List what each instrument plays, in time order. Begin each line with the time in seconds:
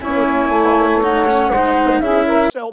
0.00 bassoon C#4, cello E4, saxophone C#5, flute G#5
0.49 bassoon A3
1.01 cello D#4, flute F#5
1.26 cello C#4
1.49 bassoon G#3, saxophone C5
1.55 cello D#4
1.99 bassoon C#4, cello E4, saxophone G#4, flute E5
2.26 saxophone A#4